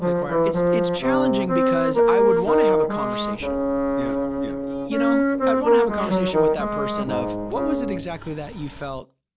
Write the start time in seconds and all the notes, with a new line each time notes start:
0.00 F3
0.28 E3
0.53 F3
0.99 C3
1.47 C4
1.94 A#3
2.45 D#3
2.88 G#3
3.40 C#3
4.90 C#4
5.39 C4
5.64 A#3
5.88 G#3
6.09 F#3
6.32 D#3
6.58 G#3
7.05 G#2
7.53 C#3